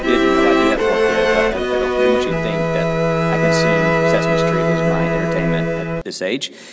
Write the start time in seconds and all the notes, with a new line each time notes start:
0.00 C4 E4 G4 E5
0.76 A3 A4 C5 F#5
1.52 B3 F#4 B4 D#5
2.27 E3 G#4 E5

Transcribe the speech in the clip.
didn't know, I do have four kids. I, I, I, don't, I didn't want you to think that I consume Sesame Street as my entertainment at this age.